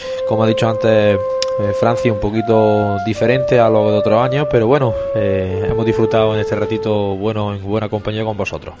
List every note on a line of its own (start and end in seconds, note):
0.00 2.34 C5
2.34 3.12 F5
3.14 4.70 D5
4.70 5.48 C#5
5.48 7.03 A4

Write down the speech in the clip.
como ha dicho antes eh, Franci, un poquito diferente a lo de otros años, pero bueno, eh, hemos disfrutado en este ratito bueno en buena compañía con vosotros.